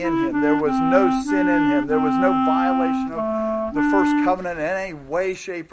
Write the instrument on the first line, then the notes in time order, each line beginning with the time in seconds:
clarinet
0.00 E4
0.30 D4
0.63 C4
1.24 D4
1.86 C4
3.12 A3
3.72 D4